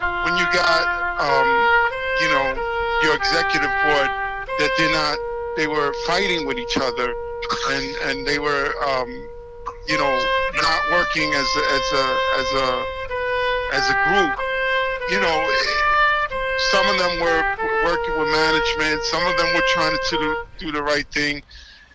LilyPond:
\new Staff \with { instrumentName = "oboe" } { \time 4/4 \tempo 4 = 94 f'2 ais'4 c''4 | ais'4 g'2 c''4 | ais'1~ | ais'2.~ ais'8 c''8~ |
c''8 d''4 c''2~ c''8~ | c''8 b'4 g'4 c''4 b'8 | c''8 d''4 c''4. g'8 a'8 | ais'2 c''4. ais'8 | }